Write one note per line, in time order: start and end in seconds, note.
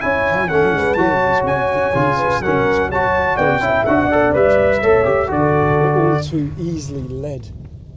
0.00 0.51 C#4
0.00 0.48 E4
0.00 0.50 C#5
0.00 0.48 G#5
0.48 0.73 A3
0.48 0.97 C#4
0.48 0.75 A4
0.48 0.93 F#5
0.73 0.97 G#3
0.73 0.99 B4
0.93 1.43 F#3
0.93 1.93 F#4
0.93 2.16 C#5
0.93 1.41 A5
1.43 1.91 C#4
1.43 2.41 G#5
1.94 2.39 C#3
1.94 2.42 F4
2.16 2.40 B4
2.39 3.35 F#3
2.39 2.92 C#4
2.39 2.89 A#4
2.39 2.89 F#5
2.89 3.60 F#4
2.89 3.35 C#5
2.89 3.36 A5
3.35 3.59 B3
3.35 3.59 D5
3.35 3.84 G5
3.59 3.83 C#4
3.59 3.85 E4
3.59 4.05 E5
3.85 4.33 D4
3.85 4.11 F#4
3.85 4.33 F#5
4.05 4.34 A4
4.05 4.78 D5
4.33 4.81 G3
4.33 4.82 B4
4.33 5.31 E5
4.80 5.29 A3
4.80 5.04 A4
4.80 5.28 C#5
5.04 5.27 G4
5.27 6.25 D3
5.27 6.23 F#4
5.27 6.25 A4
5.27 6.27 D5